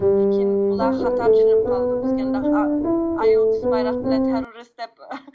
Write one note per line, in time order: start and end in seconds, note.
0.00 0.79 G3
0.79 0.99 C4
1.01 1.21 B3
1.23 1.63 A3
1.64 2.01 B3
2.01 2.42 C4
2.42 2.82 D4
2.84 3.20 E4
3.20 3.60 A3
3.62 4.02 B3
4.04 4.44 C4